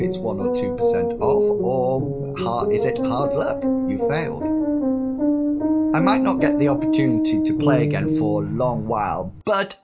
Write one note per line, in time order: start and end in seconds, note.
0.00 0.39 F#3
0.39 0.78 B3
0.78 1.18 A#3
1.20 1.57 G#3
1.57 1.97 F#3
1.98 2.37 C#3
2.37 2.57 F#3
2.60 2.78 G#3
2.78 2.97 A#3
2.97 3.17 C4
3.21 3.61 C#4
3.61 3.99 C4
3.99 4.39 A#3
4.40 4.60 D#4
4.60 4.80 D4
4.80 5.18 C4
5.18 5.58 D4
5.60 5.97 D#4
5.97 6.37 C4
6.39 6.77 D4
6.77 7.57 D#4
7.58 7.98 D3
8.01 8.41 D#3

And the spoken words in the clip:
it's 1 or 2% off, or is it hard luck? You failed. I might not get the opportunity to play again for a long while, but